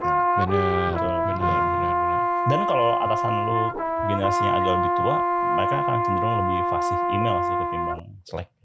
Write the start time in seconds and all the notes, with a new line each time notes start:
0.00 F4
0.48 G4
0.94 E4
1.40 F4
3.78 E4
4.22 F4